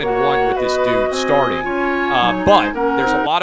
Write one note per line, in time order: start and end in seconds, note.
0.00 0.55 A#3
0.00 1.61 F#4
0.00 0.55 C#5
0.00 0.57 F#5
0.55 1.10 B3
0.55 1.09 B4
0.55 1.11 D#5
1.09 1.64 C4
1.09 1.63 D#5
1.09 2.74 G#5
1.61 2.19 C#4
1.61 2.16 F4
1.61 2.45 C#5
2.20 2.46 F#3
2.20 2.74 D#4
2.45 2.72 G#3
2.45 2.73 C5
2.72 2.97 A#3
2.72 3.01 C#4
2.72 3.27 A#4
2.72 3.27 F#5
2.97 3.25 C4
2.97 3.27 D#4